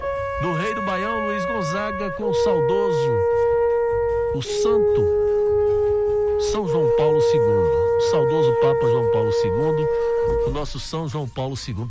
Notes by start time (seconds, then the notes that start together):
0.00 C#5
2.21 A#4
4.45 G#4
6.64 A#4